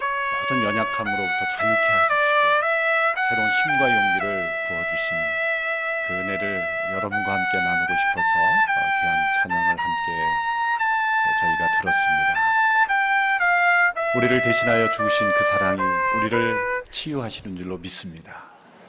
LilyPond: \new Staff \with { instrumentName = "trumpet" } { \time 4/4 \tempo 4 = 114 cis''2 fis''4 e''4 | d''4 e''4 fis''4 g''4 | e''1~ | e''4. fis''4. g''8 a''8~ |
a''8 g''4. a''8 ais''4.~ | ais''8 a''2 g''4 a''8~ | a''8 g''4 f''4 e''4.~ | e''8 d''4. c''4 b'4 | }